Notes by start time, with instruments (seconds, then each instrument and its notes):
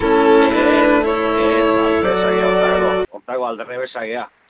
0.00 bassoon A3, cello C#4, clarinet E4, violin A4
0.53 cello D4, violin B4
1.02 cello E4, clarinet A4, violin C#5
2.02 bassoon F#3, cello F#4, violin D5